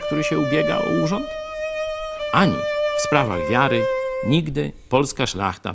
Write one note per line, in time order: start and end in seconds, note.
0.00 1.09 D5
1.11 2.19 D#5
2.19 3.28 D5
3.31 4.40 C5